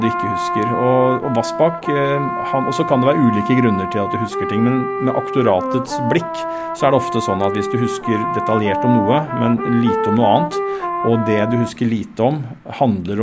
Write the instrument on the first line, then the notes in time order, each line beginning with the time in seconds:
trombone
0.00 F4
1.21 E4
1.84 F4
4.31 G4
5.55 C4
5.89 D4
6.18 E4
6.79 F4
7.40 G4
8.03 F4
8.63 D4
9.26 E4
9.57 G4
9.85 A4
10.19 D4
10.50 G4
10.80 F4
11.11 E4